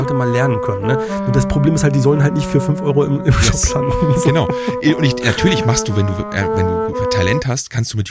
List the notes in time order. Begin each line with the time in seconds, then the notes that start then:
0.02 B3
0.81 A3
1.07 G3
2.10 F#3
3.65 B3
4.82 B2
5.35 A3
5.87 G#3
6.38 A3
6.90 B3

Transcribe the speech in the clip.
Leute mal lernen können. Ne? Nur das Problem ist halt, die sollen halt nicht für fünf Euro im, im yes. Shop landen. So. Genau. Und ich, natürlich machst du, wenn du, äh, wenn du Talent hast, kannst du mit